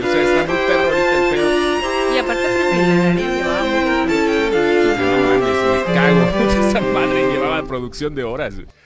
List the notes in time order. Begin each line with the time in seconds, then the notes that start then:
0.00 D4 F4 B4 F5
0.45 E4 G4 C5 G5
0.87 F4 A5
0.93 F4
1.35 D4 D5 A#5
1.80 E4 G4 C5
2.22 F4 A5
2.71 F3
3.18 C4 G5
3.42 D5
3.58 E4 C5
3.84 A#4
4.08 C#4 A4 A5
4.27 G5
4.52 D4 F4 F5
4.95 B3 D4 G4
5.39 C4 G4 E5
5.64 C5
5.84 F3 G#4 D5
6.31 G3 G4 B4
6.55 F4
6.76 C3 D#4 G4 C5